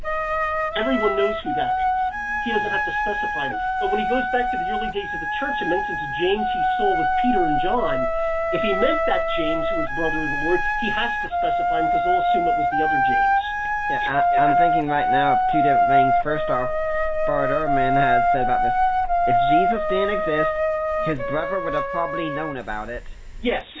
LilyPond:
\new Staff \with { instrumentName = "flute" } { \time 4/4 \tempo 4 = 85 dis''4 e''4 fis''4 gis''4~ | gis''4 fis''2 gis''4~ | gis''4 fis''2 e''4~ | e''2 gis''2 |
f''2 g''4 gis''4 | f''4 fis''4 f''4 dis''4~ | dis''4 f''4 fis''4 f''4 | dis''2 cis''2 | }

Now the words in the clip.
Everyone knows who that is he doesn't have to specify it. But when he goes back to the early days of the church and mentions James he saw with Peter and John, if he meant that James who was brother of the Lord, he has to specify him because they'll assume it was the other James. Yeah, I, I'm thinking right now of two different things. First off, Bart Ehrman has said about this. If Jesus didn't exist, his brother would have probably known about it. Yes.